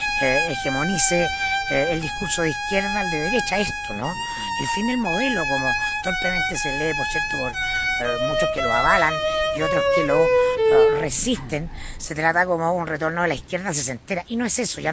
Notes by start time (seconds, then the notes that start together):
0.00 G#5
0.49 G5
2.01 G#5
4.03 A#5
5.04 G#5
6.03 F#5
6.54 G#5
7.52 F#5
8.04 D#5
8.57 E5
9.06 D#5
9.59 C#5
10.08 B4
10.56 A4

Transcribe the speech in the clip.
eh, hegemonice eh, el discurso de izquierda al de derecha, esto, ¿no? El fin del modelo, como torpemente se lee, por cierto, por eh, muchos que lo avalan y otros que lo resisten, se trata como un retorno de la izquierda sesentera, y no es eso, ya